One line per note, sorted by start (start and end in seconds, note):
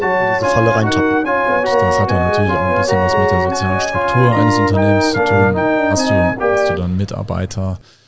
0.00 0.42 F#3
0.00 0.41 F#4
0.00 0.82 C#5
0.00 0.42 A5
0.41 0.84 C#4
0.41 0.81 F4
0.41 0.83 G#5
0.81 1.23 D#4
0.81 1.23 F#4
0.81 1.25 A#4
0.81 1.24 F#5
1.23 1.44 C#4
1.23 1.63 F4
1.23 2.07 C#5
1.23 1.65 G#5
1.47 1.68 B3
1.63 2.06 A#3
1.63 2.45 F#4
1.63 2.06 A#5
2.06 2.26 B3
2.06 2.46 D#5
2.06 2.88 G#5
2.26 2.47 G#3
2.46 2.68 C#4
2.46 2.87 F4
2.46 3.70 C#5
2.68 2.87 B3
2.87 3.07 A#3
2.87 3.90 F#4
2.87 3.49 A#5
3.11 3.32 G#3
3.32 3.47 F#3
3.47 4.30 C#4
3.47 4.31 G#5
3.73 3.92 D#5
3.92 4.73 F4
3.92 4.12 C#5
4.13 4.33 B4
4.31 4.71 D4
4.31 5.95 A#4
4.31 4.72 A#5
4.71 5.12 D#4
4.71 5.14 D#4
4.71 5.13 G5
5.13 5.56 A#3
5.13 5.52 D4
5.13 5.54 F5
5.52 6.35 D#4
5.52 5.77 D#4
5.52 5.97 G5
5.77 5.95 D4
5.95 6.36 C4
5.95 6.36 D#5
5.95 6.38 G#5
6.39 6.81 A#3
6.39 6.81 G4
6.39 6.81 D5
6.39 6.80 G5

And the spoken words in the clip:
in diese Falle reintappen. Gut, das hat dann natürlich auch ein bisschen was mit der sozialen Struktur eines Unternehmens zu tun. Mhm. Hast du, hast du dann Mitarbeiter